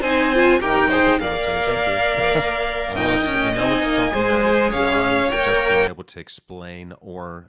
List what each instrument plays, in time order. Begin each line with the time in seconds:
0.00 cello C4, viola D#4, violin C5 G#5
0.33 viola F4
0.60 cello D#4, viola G4, violin A#4 G5
0.89 viola G#4, violin C5
1.19 cello A#3, viola A#4, violin D5 F5
2.95 cello D#4, violin D#5 G5
3.25 cello C#4
3.55 cello C4, viola D#4, violin G#5
3.82 cello A#3
4.11 cello G#3, viola G#4, violin C5
4.70 cello C#4, violin C#5 F5
5.31 cello A#3, viola A#4, violin G5